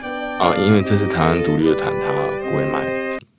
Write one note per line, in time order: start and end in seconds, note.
0.00 0.79 B3
0.00 0.80 D4
0.00 0.80 D5
0.00 0.42 G5
0.42 0.79 F5
0.79 1.59 C4
0.79 1.20 D#4
0.79 1.22 G4
0.79 1.59 D#5
1.22 1.61 F4
1.22 1.60 A4
1.60 2.42 G3
1.60 3.19 G4
1.60 2.40 B4
1.60 2.42 D5
2.40 3.19 C4
2.40 3.19 C5
2.40 3.19 D#5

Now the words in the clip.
啊、嗯呃，因为这是台湾独立乐团，他不会卖什么。